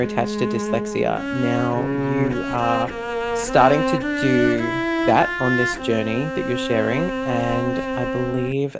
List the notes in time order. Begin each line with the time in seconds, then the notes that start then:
0.02 G#3
1.16 C#4
1.73 C#3
2.32 C#4
2.58 C4
2.89 A#3
3.47 C4
4.01 D4
4.58 E4
5.18 F4
5.77 C4